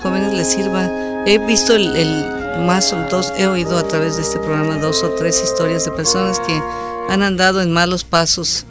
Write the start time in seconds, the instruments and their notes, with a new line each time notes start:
0.00 tuba C4, trombone D#4, horn G#4, trumpet G#5
1.83 trumpet F#5
2.40 tuba C#4, trombone C#4, trumpet F5
3.61 tuba G3, horn A#4, trumpet D#5
4.82 tuba A3, trombone C4, horn C5
6.02 tuba A#3, trombone F4, horn A#4, trumpet C#5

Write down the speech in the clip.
jóvenes les sirva. He visto el, más dos, he oído a través de este programa dos o tres historias de personas que han andado en malos pasos